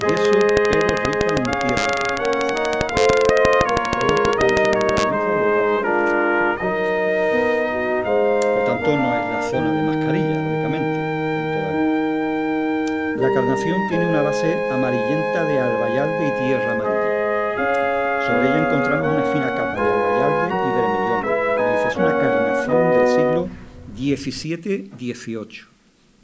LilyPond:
<<
  \new Staff \with { instrumentName = "trumpet" } { \time 4/4 \tempo 4 = 82 dis''2 f''4 fis''4 | f''8 dis''8 cis''4 dis''8 cis''8 c''4 | ais'4 dis''2 f''4~ | f''4 g''2.~ |
g''2 ais''4 gis''4~ | gis''2. dis''4 | f''2 fis''4 gis''4 | ais''4 e''8 gis''8 fis''4 dis''4 | }
  \new Staff \with { instrumentName = "horn" } { \time 4/4 c''2 cis''2 | c''4 ais'2 gis'4 | f'4 ais'4. fis'8 c''4 | ais'1~ |
ais'2. c''4~ | c''1 | cis''2. b'4 | ais'4 b'4 cis''4 fis'4 | }
  \new Staff \with { instrumentName = "trombone" } { \time 4/4 gis'2. cis'8 dis'8 | f'2 dis'2 | d'4 dis'2. | d'4 dis'2.~ |
dis'1~ | dis'2. gis'4~ | gis'2 cis'4 f'4 | fis'4 e'8 dis'8 cis'4 b4 | }
  \new Staff \with { instrumentName = "tuba" } { \time 4/4 gis2 cis'4 ais4 | a4 ais8 gis8 g4 gis4~ | gis4 fis4 b4 gis4 | ais4 dis2. |
dis'2 g4 gis4~ | gis1 | cis'4 b4 ais4 gis4 | fis4 gis4 ais4 b4 | }
>>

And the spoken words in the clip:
yeso, pero rica en tierra roja. Es decir, les recuerdo que estamos sacando la muestra de detrás de la oveja. Por tanto, no es la zona de mascarilla, lógicamente, ¿eh? todavía. La carnación tiene una base amarillenta de albayalde y tierra amarilla. Sobre ella encontramos una fina capa de albayalde y vermellón. Y me dice, es una carnación del siglo XVII-XVIII.